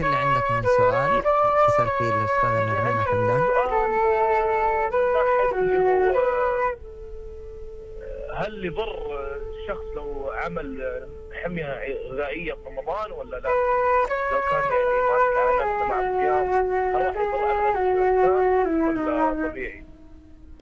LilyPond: \new Staff \with { instrumentName = "flute" } { \time 4/4 \tempo 4 = 98 cis''4 b'8 cis''8 d''4 cis''4~ | cis''4 b'4 a'2 | b'4 fis'4 b'4 a'4~ | a'1~ |
a'1~ | a'2 b'4 cis''4 | b'4. gis'8 fis'2 | gis'4 fis'4. e'8 dis'4 | }